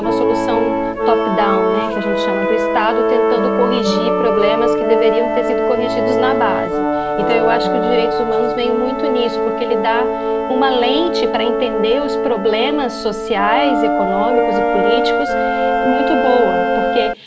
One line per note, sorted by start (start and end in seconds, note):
0.00 0.98 A2
0.00 0.95 C#4
0.00 0.95 E4
0.00 0.94 A4
0.94 1.92 A3
0.94 3.83 E4
0.94 1.90 A4
0.94 1.89 C#5
1.89 2.87 G#3
1.89 2.85 B4
1.89 2.86 B4
2.85 3.35 A3
2.85 14.30 A4
2.85 3.80 C#5
3.35 3.83 G3
3.82 4.30 F#3
3.82 5.74 D4
3.82 4.78 D5
4.30 4.78 D3
4.79 5.72 A3
4.79 6.70 E5
5.72 6.67 A2
5.72 6.68 C#4
6.67 7.15 D3
6.67 8.59 D4
6.67 8.60 F#5
7.15 7.62 E3
7.62 8.08 F#3
8.08 8.56 D3
8.60 13.34 A3
8.60 13.34 C#4
8.60 13.36 E5
13.34 14.28 D4
13.34 15.24 D4
13.34 17.13 F5
14.28 15.23 A#3
14.28 15.25 A#4
15.25 17.13 A3
15.25 17.13 C4
15.25 17.13 C5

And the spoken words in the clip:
uma solução top-down, né, que a gente chama do Estado tentando corrigir problemas que deveriam ter sido corrigidos na base. Então eu acho que os direitos humanos vêm muito nisso, porque ele dá uma lente para entender os problemas sociais, econômicos e políticos muito boa, porque